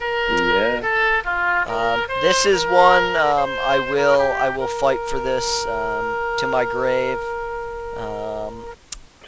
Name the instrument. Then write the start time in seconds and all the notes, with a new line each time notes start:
oboe
0.00 A#4
0.81 A4
1.24 F4
1.67 A#4
2.08 C5
2.51 A#4
3.36 C5
3.97 A#4
4.18 G4
4.59 A#4